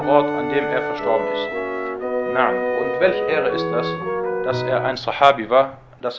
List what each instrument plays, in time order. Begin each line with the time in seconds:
0.00 trombone D4, tuba D4, horn A4, trumpet F#5
0.97 tuba G#3, horn B4, trumpet E5
1.50 tuba A#3, trombone C#4, horn F#4
1.99 trombone B3, tuba B3, trumpet D#5
2.74 tuba A#3
3.01 tuba G#3, horn G#4
3.28 tuba F#3
3.48 tuba E3, trumpet C#5
3.98 tuba F#3, trombone A#3, horn F#4
4.24 trumpet B4
4.48 tuba B2, trombone D#4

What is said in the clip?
Ort, an dem er verstorben ist. Naam. Und welch Ehre ist das, dass er ein Sahabi war, dass